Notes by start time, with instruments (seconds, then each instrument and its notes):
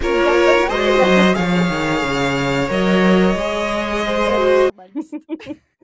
0.01 cello A#3, viola F4, violin A#4 C#5
0.68 cello G#3, viola F#4, violin C5 D#5
1.01 cello F#3
1.33 cello F3, viola G#4, violin C#5 F5
1.69 cello D#3
2.03 cello C#3
2.68 cello F#3, viola A#4, violin D#5
3.34 cello G#3, viola G#4
4.06 violin C5
4.37 viola F#4